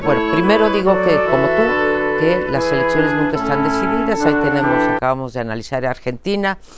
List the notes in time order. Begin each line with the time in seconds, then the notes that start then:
0.00 A3 E4 C#5
0.42 G#3 B4
0.82 F#3 F#4 A4 D5
1.24 E3 E5
1.66 D3 B4
2.50 E3 E4 G#4
2.92 D4
3.32 A2 C#4 E4 A4
4.16 D3 D4 F#4
4.61 E3 G4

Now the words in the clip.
Bueno, primero digo que como tú que las elecciones nunca están decididas. Ahí tenemos, acabamos de analizar a Argentina,